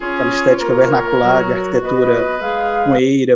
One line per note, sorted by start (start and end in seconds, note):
0.00 0.60 C#4
0.00 1.19 F4
0.00 0.57 G#4
0.00 1.80 C#5
0.58 1.20 A#3
0.58 1.78 A#4
1.21 1.82 F#3
1.21 2.39 F#4
1.81 2.40 B3
1.81 2.99 B4
1.81 2.41 D#5
2.39 2.99 G#3
2.39 2.99 G#4
2.39 2.99 F5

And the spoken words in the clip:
aquela estética vernacular de arquitetura com eira,